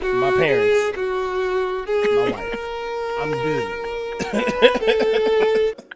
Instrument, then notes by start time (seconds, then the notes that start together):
violin
0.02 F#4
0.46 G#4
0.95 F#4
1.86 G#4
2.36 A#4
4.33 B4
4.80 A4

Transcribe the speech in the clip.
my parents, my wife. I'm good.